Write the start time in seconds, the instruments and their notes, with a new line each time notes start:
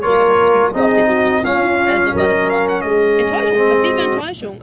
0.00 tuba A#3, trombone F4, horn A#4, trumpet C#5
0.73 tuba C4, trombone D#4, horn G#4, trumpet D#5
1.06 horn F#4
1.42 tuba C#4, trombone C#4, horn F4, trumpet F5
2.12 tuba F#3, horn A#4, trumpet D#5
2.49 trumpet F5
2.68 trumpet F#5
2.81 tuba G#3, horn G#4, trumpet D#5
3.55 trombone C4
3.92 horn F#4